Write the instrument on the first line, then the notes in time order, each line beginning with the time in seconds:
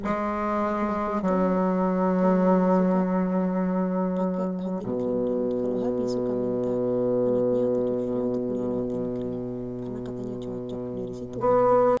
bassoon
0.03 G#3
1.22 F#3
4.83 B2
11.40 B3